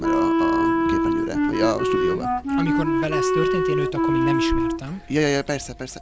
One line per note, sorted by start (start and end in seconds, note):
0.00 1.30 E4
1.30 1.51 D4
1.51 1.73 E4
1.75 2.17 F#4
2.17 2.39 B3
2.44 2.64 C#4
2.64 2.82 D4
2.82 3.04 E4
3.08 3.92 F#4
3.92 4.79 E4